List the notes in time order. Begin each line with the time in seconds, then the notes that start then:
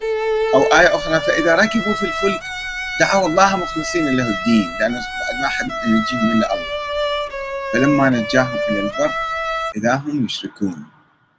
0.00 A4
0.80 D5
1.62 E5
2.41 F#5
3.25 E5
4.89 F#5
5.68 E5
6.48 D5
7.30 C#5
8.12 D5
8.92 E5